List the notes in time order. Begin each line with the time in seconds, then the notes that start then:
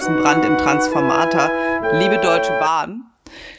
0.00 D#4 F#4 B4 F#5
0.90 E4 G#5
1.80 A3 C#5 G5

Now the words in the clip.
es einen Brand im Transformator. Liebe Deutsche Bahn,